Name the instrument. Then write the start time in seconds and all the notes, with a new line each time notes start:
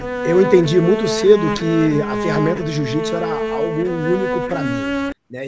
cello
0.00 B3
0.64 A3
1.26 G#3
1.59 A3
1.90 G#3
2.59 A3
3.86 B3
4.51 C#4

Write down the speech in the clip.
eu entendi muito cedo que a ferramenta do jiu-jitsu era algo único para mim. Né?